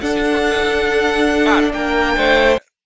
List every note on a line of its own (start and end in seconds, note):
0.00 2.58 D4
0.00 1.73 D4
0.00 1.73 A4
0.00 1.71 F#5
1.73 2.16 A#3
1.73 2.16 A#4
1.73 2.58 G5
2.16 2.58 A3
2.16 2.58 C5